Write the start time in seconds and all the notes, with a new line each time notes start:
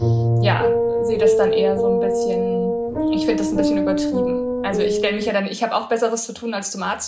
0.00 A#2
0.59 A#3
1.17 A3
1.75 A#3
2.95 D#4
3.55 D4
4.12 B3
4.71 G#3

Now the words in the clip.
ja, sehe das dann eher so ein bisschen ich finde das ein bisschen übertrieben. Also ich stelle mich ja dann, ich habe auch Besseres zu tun, als zum Arzt